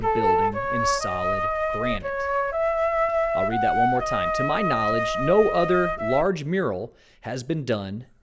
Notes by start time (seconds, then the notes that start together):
0.02 A4
0.53 C#5
0.99 D#5
2.02 C#5
2.52 E5
3.50 F#5
3.99 D#5
5.98 E5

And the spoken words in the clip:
building in solid granite. I'll read that one more time. To my knowledge, no other large mural has been done